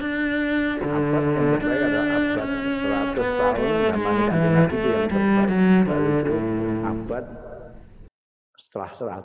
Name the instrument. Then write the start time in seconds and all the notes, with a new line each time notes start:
cello
0.00 D4
0.83 D3
1.60 D4
2.38 C#4
3.16 B3
3.56 A3
3.94 G#3
4.31 E3
4.70 A3
5.10 G3
5.48 F#3
5.86 D3
6.28 A2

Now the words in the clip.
Abad yang terbaik adalah abad 100 tahun zaman Kanjeng Nabi itu yang terbaik. Baru itu abad setelah